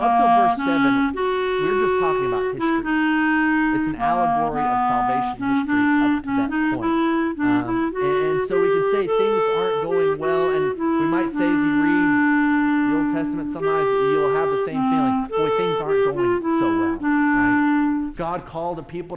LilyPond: \new Staff \with { instrumentName = "clarinet" } { \time 4/4 \tempo 4 = 106 ais4 cis'4 fis'2~ | fis'8 e'8 dis'2 ais4 | b4. cis'8 d'4 cis'8 dis'8 | e'4 d'8 e'8 fis'4 g'4 |
a'4. g'8 fis'4 e'4 | d'1 | g'2 c'4 a'4 | g'8 f'8 e'4 d'2 | }